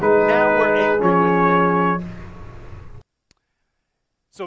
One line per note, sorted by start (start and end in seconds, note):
0.00 1.00 G#3
0.00 0.98 D#4
0.00 2.00 G#4
0.00 1.01 B4
0.98 2.00 F3
0.98 1.98 C#4
0.98 2.02 C#5